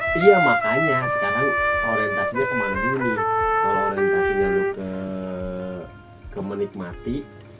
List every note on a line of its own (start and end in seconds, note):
0.00 0.20 E5
0.20 0.61 F5
0.61 1.01 E5
1.01 2.34 D5
2.34 2.75 B4
2.75 2.95 C5
2.99 3.16 B4
3.16 3.96 A4
3.96 4.78 G4